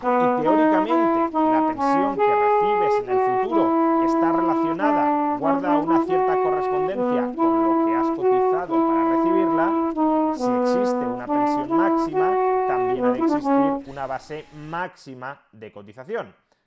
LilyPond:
\new Staff \with { instrumentName = "saxophone" } { \time 4/4 \tempo 4 = 139 b4 dis'4 e'4 dis'4 | cis'4 gis'2 fis'4 | e'2. d'4~ | d'8 cis'8 d'8 e'8 fis'2 |
b4 e'2 fis'4 | e'2. dis'4 | b2 d'4 e'4 | fis'2 b8 e'16 d'16 cis'4 | }